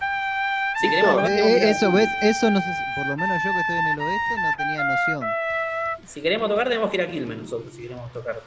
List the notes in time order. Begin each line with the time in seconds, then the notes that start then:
0.00 G5
0.74 A5
1.17 G5
3.17 A5
3.99 A#5
4.36 A5
4.57 G5
4.77 F5
5.20 E5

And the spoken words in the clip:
Si queremos eh, eso, ves, eso no sé, por lo menos yo que estoy en el oeste no tenía noción. Si queremos tocar, tenemos que ir a Quilmes nosotros, si queremos tocar.